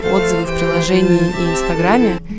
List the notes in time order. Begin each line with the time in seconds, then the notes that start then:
0.00 A3 A4 C5 F5
0.43 E3 G4 G5
0.87 F3 F4 A5
1.32 C4 G4 E5
1.73 D4 F4 A4
1.99 C4 E4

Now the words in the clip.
отзывы в приложении и Инстаграме,